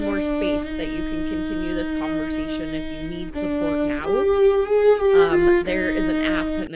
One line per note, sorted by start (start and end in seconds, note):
0.00 0.64 D4
0.64 3.31 D#4
3.34 4.01 D4
4.03 4.66 G4
4.66 4.98 G#4
4.98 5.30 G4
5.30 5.63 F4
5.66 6.66 D#4